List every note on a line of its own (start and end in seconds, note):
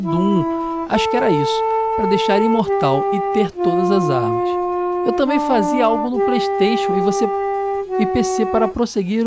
0.00 0.87 E4
0.90 2.61 A4
2.61 3.48 G4
3.52 5.22 F4
5.22 6.09 D4
6.10 7.84 G4
7.84 8.71 F#4